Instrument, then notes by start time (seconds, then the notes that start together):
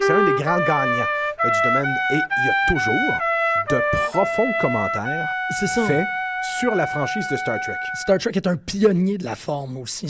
trumpet
0.00 G4
0.45 D5
1.38 E5
1.82 F#5
2.29 G5
2.74 F#5
3.19 E5
3.66 D5
4.12 E5
5.03 F#5